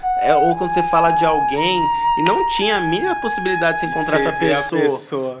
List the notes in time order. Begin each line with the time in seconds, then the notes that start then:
0.00 F#5
0.52 G#5
1.56 A#5
2.60 G#5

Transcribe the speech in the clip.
É, ou quando você fala de alguém e não tinha a mínima possibilidade de você encontrar você essa pessoa, pessoa.